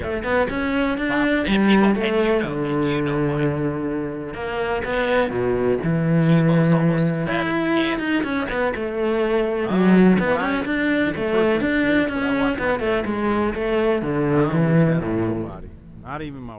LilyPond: \new Staff \with { instrumentName = "cello" } { \time 4/4 \tempo 4 = 124 a8 b8 cis'4 d'4 g4 | a4 d2.~ | d4 ais4 b4 b,4 | e2. e'4~ |
e'8 dis'8 cis'8 b8 a2 | fis4 b8 cis'8 d'4 a4 | d'4 cis'4 b8 a8 gis4 | a4 d4 e4 a,4 | }